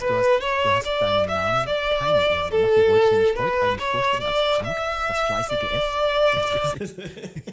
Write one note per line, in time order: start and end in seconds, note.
0.00 0.40 B4
0.40 0.83 C#5
0.85 1.27 D5
1.28 1.66 E5
1.66 2.50 D5
2.50 3.35 A4
3.35 3.77 B4
3.79 4.20 C#5
4.20 4.62 D5
4.64 5.48 E5
5.48 6.75 D5